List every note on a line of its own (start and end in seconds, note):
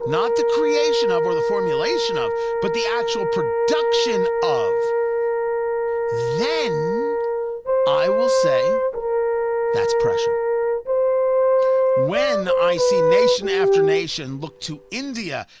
0.00 7.65 A#4
7.65 8.92 C5
8.93 10.85 A#4
10.85 12.12 C5
12.12 12.44 D5
12.46 12.76 C5
12.76 13.40 B4
13.40 14.04 G4